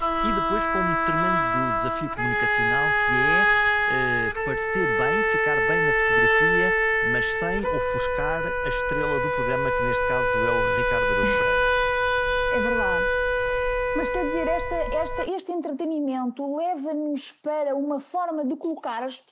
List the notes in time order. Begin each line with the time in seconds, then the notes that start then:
0.00 E4
2.16 G#4
4.35 A4
7.63 B4